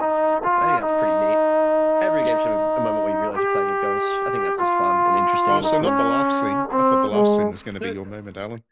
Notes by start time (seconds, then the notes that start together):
0.00 D#4
0.43 F4
0.81 D#4
3.35 G4
4.58 F4
5.62 D#4
5.85 C#4
6.71 C4
7.10 G#3